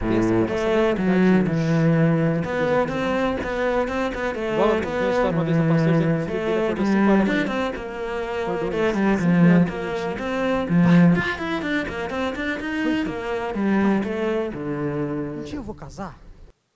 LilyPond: \new Staff \with { instrumentName = "cello" } { \time 4/4 \tempo 4 = 124 a,4 a4 fis4 e4~ | e4 b4 c'4 b4 | c'8 b8 a4 b4 e4~ | e4 a4 g4 d'8 c'8 |
ais2 a8 g8 f4 | ais4 c'4 f4 f'8 e'8 | d'8 ais8 c'8 d'8 dis'4 ais4 | g4 a4 d2 | }